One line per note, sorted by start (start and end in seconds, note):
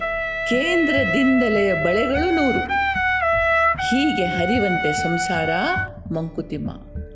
0.00 2.13 E5
2.13 2.67 F#5
2.68 2.95 G5
2.95 3.21 F#5
3.21 3.75 E5
3.77 5.88 F#5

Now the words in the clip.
ಕೇಂದ್ರದಿಂದಲೆಯ ಬಳೆಗಳು ನೂರು. ಹೀಗೆ ಹರಿವಂತೆ ಸಂಸಾರ ಮಂಕುತಿಮ್ಮ